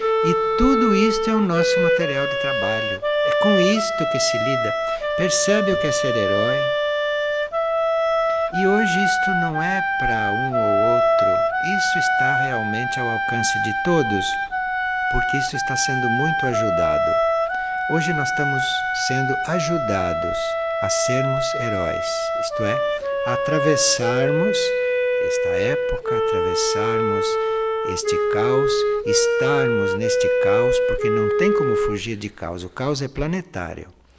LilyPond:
\new Staff \with { instrumentName = "clarinet" } { \time 4/4 \tempo 4 = 60 a'4. b'8 cis''4 d''8. e''16~ | e''4 d''2~ d''8 e''8~ | e''8 fis''4 g''4 e''4 fis''8~ | fis''8 g''2 fis''4 g''8~ |
g''8 e''4 fis''2 e''8~ | e''2~ e''8 d''8 cis''4 | b'2 a'2 | gis'4 ais'4 b'4 gis'4 | }